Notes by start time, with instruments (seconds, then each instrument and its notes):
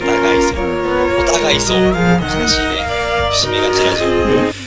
0.00 cello A#3, viola C#4, violin F4 A#4
0.55 viola F4, violin A#4 C#5
0.84 cello B3
1.09 cello A#3
1.40 cello G#3
1.65 cello F#3, viola F#4, violin D#5
1.93 cello F3, viola G#4, violin F5
2.18 cello D#3, viola A#4, violin D#5 F#5
2.47 cello D#4
2.74 cello A#3, violin F5
2.88 violin D5
3.29 violin D#5
3.42 cello D#4, viola F#4, violin A#4
3.71 cello C#4
3.98 cello C4, viola F4, violin G#4
4.26 viola D#4